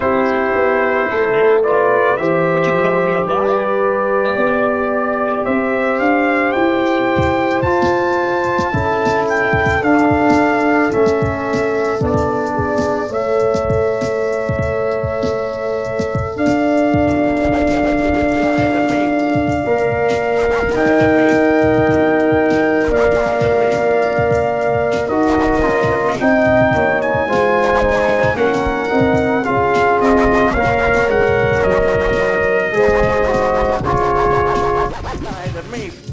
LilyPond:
<<
  \new Staff \with { instrumentName = "trumpet" } { \time 4/4 \tempo 4 = 55 c''4. d''8 e''4 d''4~ | d''4 e''8 f''8 g''4 a''4~ | a''8 g''8 f''4 e''4 d''4 | e''2. f''4~ |
f''2. g''4~ | g''4 f''2 dis''4 | g''8. gis''4~ gis''16 fis''4 f''8 dis''8 | f''8 fis''8 dis''2 cis''4 | }
  \new Staff \with { instrumentName = "horn" } { \time 4/4 g'4 a'8 b'8 c''4 b'4 | d''4 c''2. | a'2.~ a'8 gis'8 | cis''2. d''4~ |
d''2. dis''4~ | dis''4 d''2 ais'4 | dis''8 cis''8 c''4 ais'4 gis'4 | cis''2 c''4 gis'4 | }
  \new Staff \with { instrumentName = "trombone" } { \time 4/4 e'4. f'8 g'2~ | g'2. f'4 | e'4 d'4 cis'4 d'4 | a'1~ |
a'2 ais'2~ | ais'2. fis'8 f'8 | dis'4 f'8 dis'8 cis'8 dis'8 f'4 | ais'2 gis'8 fis'8 f'4 | }
  \new Staff \with { instrumentName = "tuba" } { \time 4/4 c'8 b8 a4 e8 f8 g4 | b4 c'8 d'8 e'4 f'4 | cis'4 d'4 a4 b4 | a2. d'4~ |
d'2 ais4 dis'4~ | dis'4 ais2 dis'8 cis'8 | c'8 ais8 gis4 ais8 c'8 cis'8 c'8 | ais8 gis8 fis4 gis4 cis4 | }
>>